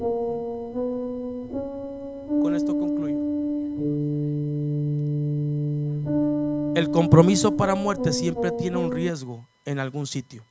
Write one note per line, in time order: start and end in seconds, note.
0.00 0.73 A#3
0.73 1.49 B3
1.52 2.27 C#4
2.27 3.77 D4
3.77 6.04 D3
6.05 7.57 D4
7.60 7.97 C#4
7.97 8.35 B3
8.35 8.72 A#3
8.72 9.10 B3